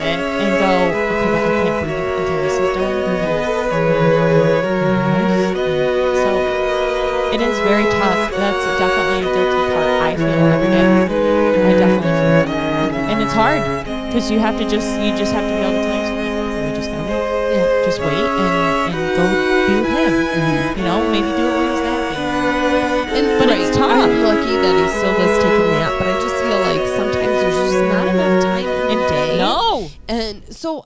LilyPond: <<
  \new Staff \with { instrumentName = "violin" } { \time 4/4 \tempo 4 = 65 e''2. dis''4 | cis''2 dis''2 | e''4 fis''4 dis''4 cis''4 | b'4 cis''8 dis''8 e''4 dis''4~ |
dis''2.~ dis''8 e''8~ | e''8 fis''4 gis''4 fis''4.~ | fis''2 e''2~ | e''4 dis''4 cis''4 dis''4 | }
  \new Staff \with { instrumentName = "violin" } { \time 4/4 cis''4 b'4 cis''4. b'8~ | b'4 ais'4 b'2~ | b'4 cis''4 b'8 ais'8 gis'4~ | gis'1~ |
gis'2~ gis'8 c''4 cis''8~ | cis''8 b'2 cis''4. | b'4 a'8 gis'4 ais'8 b'4 | cis''4. b'4 ais'8 b'4 | }
  \new Staff \with { instrumentName = "viola" } { \time 4/4 gis'2 fis'4. gis'16 a'16 | gis'4 fis'2. | gis'4 fis'2 e'4 | dis'4 cis'2 c'4~ |
c'2~ c'8 gis'4.~ | gis'8 fis'4 e'8 dis'8 e'4. | d'4 dis'4 e'8 fis'8 gis'4 | fis'1 | }
  \new Staff \with { instrumentName = "cello" } { \time 4/4 cis'4 gis4 ais4 b4 | e4 fis4 b4 ais4 | gis4 ais4 b4 e8 fis8 | gis8 fis8 e8 dis8 cis4 gis4~ |
gis2.~ gis8 cis'8~ | cis'8 dis'4 e'4 a8 ais4 | b4 c'4 cis'4 gis4 | ais4 b4 fis4 b4 | }
>>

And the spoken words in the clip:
it and go, okay, but I can't breathe until this is done Mm-hmm. because, you know, I like a clean house. And so it is very tough. That's definitely a guilty part I feel every day. I definitely feel that. Mm-hmm. And it's hard because you have to just, you just have to be able to tell yourself, like, okay, we just got to wait. Yeah. Just wait and, and go be with him. Mm-hmm. You know, maybe do it when he's napping or, And But right, it's tough. I'm lucky that he still does take a nap, but I just feel like sometimes there's just not enough time in the day. no. And so